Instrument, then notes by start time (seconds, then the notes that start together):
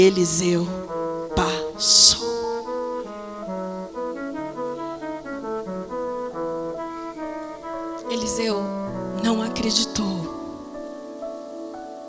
bassoon
0.00 G#3
0.65 F#3
0.86 E3
1.28 D#3
1.73 G#3
2.19 A#3
2.63 B3
3.03 G#3
3.46 F#3
3.93 B3
4.14 C#4
4.33 D#4
4.54 B3
4.76 E4
5.00 D#4
5.24 C#4
5.41 A3
5.65 F#3
5.88 B3
6.31 E3
6.76 E4
7.15 D#4
7.62 E4
8.03 B3
8.49 G3
8.92 F#3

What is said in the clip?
Eliseu passou. Eliseu não acreditou